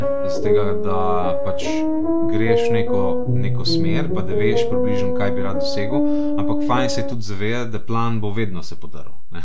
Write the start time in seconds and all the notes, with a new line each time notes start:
0.00 C#4
0.43 G#3
1.21 C#4
1.64 D#4
2.03 E4
2.45 A#3
2.86 B3
3.26 B2
3.66 E3
4.08 F#3
4.30 G#3
4.52 A#3
4.69 B3
5.52 C#4
5.90 D4
6.74 C#4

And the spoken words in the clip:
zato da pač greš v neko, neko smer, pa da veš približno, kaj bi rad dosegel, ampak fajn se je tudi zavedati, da plan bo vedno se podaril.